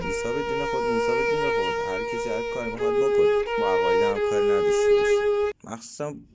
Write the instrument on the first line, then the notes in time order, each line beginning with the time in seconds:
violin
0.00 A#4
2.78 G#4
3.45 A#4
4.14 G#4